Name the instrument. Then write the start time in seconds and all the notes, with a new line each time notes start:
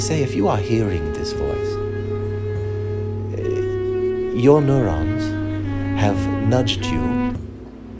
viola
0.00 G#4
3.40 F#4
4.54 D#4
5.63 C#4
6.80 B3